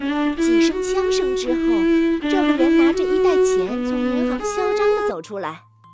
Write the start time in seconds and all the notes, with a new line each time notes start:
0.00 D4
0.37 E4
0.72 F#4
1.47 E4
2.22 D4
2.58 E4
2.93 F#4
3.67 B3
4.39 G#4